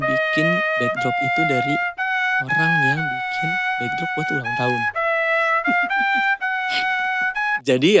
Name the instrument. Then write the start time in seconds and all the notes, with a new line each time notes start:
trumpet
0.00 D#5
0.96 F5
1.97 F#5
2.47 G#5
2.96 F#5
4.43 G#5
4.94 E5
5.64 F5
5.89 G5
6.40 F#5
7.34 G#5